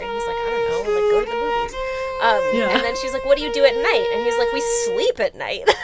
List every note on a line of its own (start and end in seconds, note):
0.00 0.85 A#4
0.85 1.26 G#4
1.26 1.69 A#4
1.72 3.39 C5
3.39 5.07 A#4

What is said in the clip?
And he's like i don't know like go to the movies. Um, Yeah. and then she's like what do you do at night? And he's like we sleep at night.